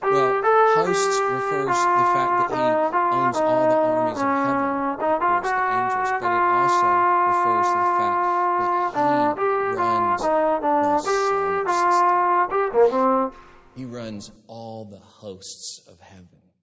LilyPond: \new Staff \with { instrumentName = "trombone" } { \time 4/4 \tempo 4 = 144 g'4 a'4 g'2 | f'2 dis'4 f'4 | dis'2 cis'2 | dis'8 f'8 fis'2 f'4~ |
f'1~ | f'4. d'4 g'4 f'8~ | f'8 dis'4 d'4 g'4. | f'2 g'8 ais8 c'4 | }